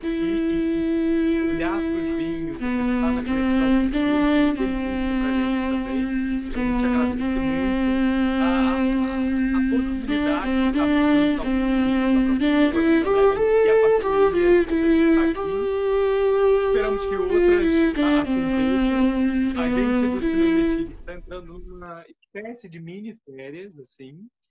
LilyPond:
\new Staff \with { instrumentName = "viola" } { \time 4/4 \tempo 4 = 92 e'1 | b4 c'4 d'4 c'4~ | c'2 b4 c'4~ | c'2.~ c'8 d'8 |
c'8 d'4 c'4. d'8 e'8 | g'8 a'4 g'8 f'8 e'4 g'8~ | g'2~ g'8 f'8 e'8 d'8 | c'2 b4 e'4 | }